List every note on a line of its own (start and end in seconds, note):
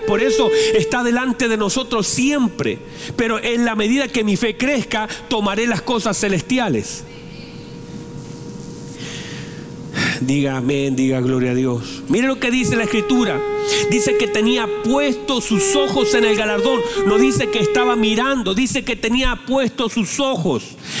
0.00 0.96 A4
0.96 12.57 A#4
12.59 15.49 G#4
15.49 15.95 G4
15.95 16.43 G#4
16.45 16.93 A#4
16.93 17.40 G4
17.40 18.37 G#4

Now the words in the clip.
Por eso está delante de nosotros siempre. Pero en la medida que mi fe crezca, tomaré las cosas celestiales. Diga amén, diga gloria a Dios. Mire lo que dice la escritura. Dice que tenía puesto sus ojos en el galardón. No dice que estaba mirando, dice que tenía puesto sus ojos.